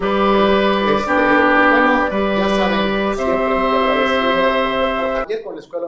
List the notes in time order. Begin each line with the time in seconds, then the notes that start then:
0.00 G3 G4 B4 D5
1.05 B3 D4 G4
2.10 G3 G4 B4
3.16 C4 C5 E5